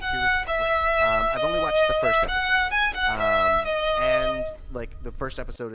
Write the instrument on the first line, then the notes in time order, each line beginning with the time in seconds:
violin
0.00 F#5
0.47 E5
1.35 D#5
2.03 E5
2.28 F#5
2.71 G#5
2.94 F#5
3.19 E5
3.64 D#5